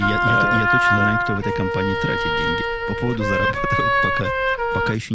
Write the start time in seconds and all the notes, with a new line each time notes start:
0.00 F4
1.41 A#4
3.19 C5
3.53 C#5
4.23 C5
4.57 A#4